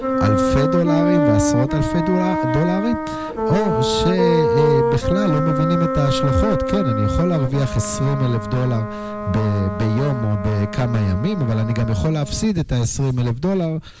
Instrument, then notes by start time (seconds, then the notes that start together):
bassoon
0.00 C4
0.83 D4
1.67 D#4
3.35 A3
4.16 A#3
5.00 C4
7.52 G#3